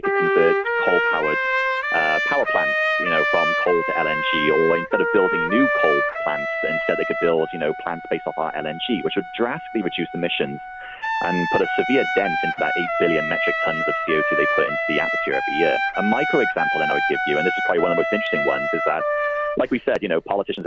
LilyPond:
\new Staff \with { instrumentName = "trumpet" } { \time 4/4 \tempo 4 = 98 g'4 ais'4 c''4 d''4 | dis''4 d''4 c''2 | ais'4 d''4 e''2 | fis''1~ |
fis''2 a''4 fis''4 | g''8 fis''8 e''2 d''4 | e''4 g''4 fis''4 g''4 | fis''4 e''2 d''4 | }